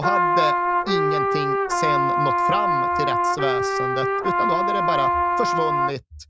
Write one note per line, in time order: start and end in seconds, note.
0.02 0.86 F4
0.86 1.69 G4
1.69 3.38 F4
3.38 4.22 G4
4.23 5.92 F4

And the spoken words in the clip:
hade ingenting sen nått fram till rättsväsendet, utan då hade det bara försvunnit,